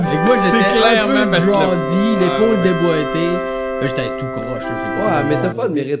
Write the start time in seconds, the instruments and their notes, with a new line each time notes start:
0.00 bassoon B3, clarinet G4, oboe D5, flute G5
0.93 bassoon C4, oboe C5, flute E5
4.61 clarinet E4, oboe G4